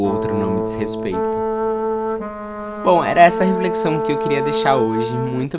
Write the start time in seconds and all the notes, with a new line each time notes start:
0.03 A2
1.11 A3
2.19 G#3
3.26 A3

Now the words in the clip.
outro não me diz respeito. Bom, era essa reflexão que eu queria deixar hoje. Muito